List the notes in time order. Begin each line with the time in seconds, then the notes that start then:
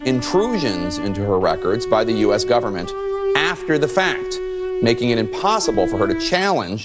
0.00 D4
1.41 F#4
2.82 G4
3.56 F#4
5.62 E4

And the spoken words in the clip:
intrusions into her records by the U.S. government after the fact, making it impossible for her to challenge